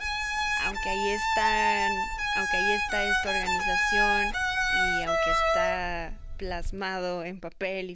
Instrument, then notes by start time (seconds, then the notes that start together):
violin
0.00 G#5
0.74 A5
2.18 G#5
2.89 F#5
3.26 G#5
3.45 A5
3.59 G#5
4.33 F#5
5.06 E5